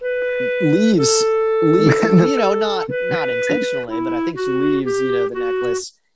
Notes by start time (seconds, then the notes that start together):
0.00 B4
0.96 A4
2.89 B4
3.88 E4
4.33 F#4
4.83 G4
5.31 F#4